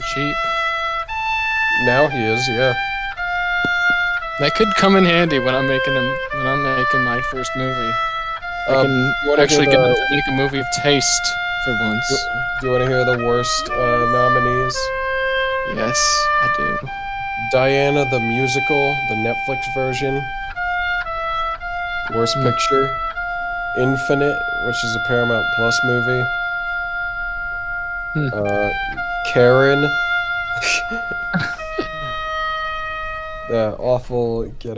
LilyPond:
\new Staff \with { instrumentName = "oboe" } { \time 4/4 \tempo 4 = 57 e''4 a''4 g''4 f''4 | e''4 c''4 d''4 e''4 | f''4 g''4 f''2 | dis''16 f''16 dis''8 d''4 c''4 d''4 |
g''2.~ g''8 f''8 | e''8 f''8 e''4 f''2~ | f''2. g''8 f''8~ | f''2 dis''2 | }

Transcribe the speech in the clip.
cheap? Now he is, yeah. That could come in handy when I'm making a, when I'm making my first movie. I Um, can you wanna actually hear get to make a movie of taste for once. Do you want to hear the worst uh, nominees? Yes, I do. Diana the musical, the Netflix version. Worst Hmm. picture. Infinite, which is a Paramount Plus movie. Hmm. Uh, Karen. that awful Get